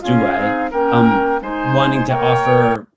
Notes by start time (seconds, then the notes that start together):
0.00 C#4 F4 G#4 F5
0.35 C4 D#4
0.70 A#3 C#4 A#4 G5
1.41 G#3 D#4 C5 G#5
2.08 A#3 A#4 C#5 G5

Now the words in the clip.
do i um wanting to offer